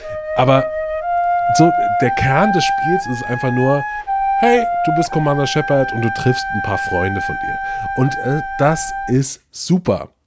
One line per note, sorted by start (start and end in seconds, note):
0.00 1.01 D#5
1.01 2.03 F5
2.03 3.00 G5
3.00 4.02 G#5
4.06 4.56 G5
4.56 5.07 F5
5.08 9.13 G5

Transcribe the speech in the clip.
Aber so, der Kern des Spiels ist einfach nur, hey, du bist Commander Shepard und du triffst ein paar Freunde von dir. Und äh, das ist super.